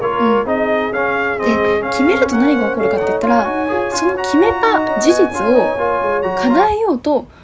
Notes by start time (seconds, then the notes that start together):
0.00 A#3 F4 A#4 C#5
0.45 C4 D#4 G#4 D#5
0.91 C#4 F5
1.37 G#3 C4 D#5
1.80 C#4 F5
2.07 C4
2.30 A#3 A#4 F#5
2.55 C5
2.77 A3 C#5 F5
2.97 D#4 F#5
3.22 C#4 F4 G#5
3.44 D#4 F#4
3.68 F4 G#4
3.91 C#4 F4
4.13 F#4 A#5
4.40 F4
4.62 D#4 D#5
4.86 C#4
5.04 B3 G#5
5.30 C#4 F4 C#5
5.51 B3 D#4
5.75 A#3 F4
6.01 G#3
6.22 F#3 F#4 A#5
6.49 F4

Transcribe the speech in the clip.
うん、で決めると何が起こるかって言ったらその決めた事実を叶えようと